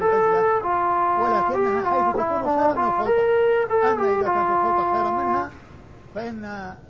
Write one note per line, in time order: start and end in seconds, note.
0.00 0.61 A4
0.62 1.53 F4
1.53 1.84 G4
1.84 2.14 F4
2.16 2.44 E4
2.44 2.74 D4
2.75 3.05 F4
3.05 3.67 A#4
3.69 3.98 A4
3.98 4.26 G4
4.26 5.48 F4